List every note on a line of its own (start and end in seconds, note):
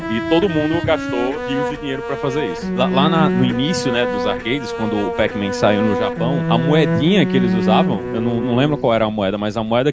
0.00 0.44 E4
0.44 0.88 D#4
0.88 1.32 C#4
1.34 1.74 B3
1.74 2.61 A#3
2.61 3.49 F#3
3.51 4.40 B3
4.40 5.29 A#3
5.30 6.16 B3
6.16 7.04 E3
7.06 7.94 F#3
7.95 8.84 B2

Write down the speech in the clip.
E todo mundo gastou rios de dinheiro pra fazer isso. Lá, lá na- no início, né, dos arcades, quando o Pac-Man saiu no Japão, a moedinha que eles usavam, eu não, não lembro qual era a moeda, mas a moeda